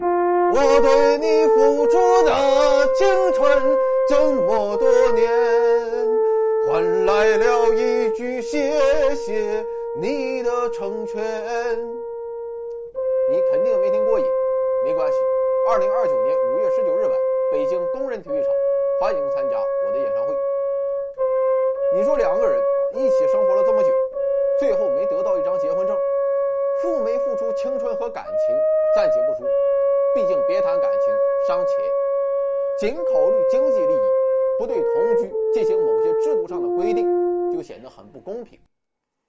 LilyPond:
\new Staff \with { instrumentName = "horn" } { \time 4/4 \tempo 4 = 51 f'8 ais'8 a'8 ais'8 c''2 | ais'4 a'2 ais'4~ | ais'2. c''4~ | c''2.~ c''8 cis''8~ |
cis''2 c''8 cis''4 c''8~ | c''8 cis''2.~ cis''8 | dis''4 cis''2. | c''4. ais'8 a'4 f'4 | }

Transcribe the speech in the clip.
：“我对你付出的青春这么多年，换来了一句谢谢你的成全。”你肯定没听过瘾，没关系。二零二九年五月十九日晚，北京工人体育场。欢迎参加我的演唱会。你说两个人啊一起生活了这么久，最后没得到一张结婚证，付没付出青春和感情暂且不说，毕竟别谈感情伤钱，仅考虑经济利益，不对同居进行某些制度上的规定，就显得很不公平。